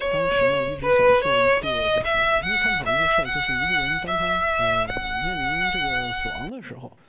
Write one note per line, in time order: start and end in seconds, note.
0.00 0.79 C#5
0.82 1.21 B4
1.21 1.62 C#5
1.62 2.03 D#5
2.04 2.42 E5
2.42 2.82 F#5
2.85 3.25 E5
3.25 4.06 F#5
4.07 4.87 E5
4.87 6.49 F#5